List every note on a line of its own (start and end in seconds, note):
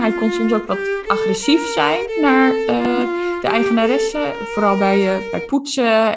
0.00 0.66 F4
0.69 1.04 G4
1.05 1.40 A4
1.40 2.07 A#4
2.07 2.76 A4
2.77 3.44 F4
3.44 3.78 G4
3.80 4.11 A4
4.11 5.49 A#4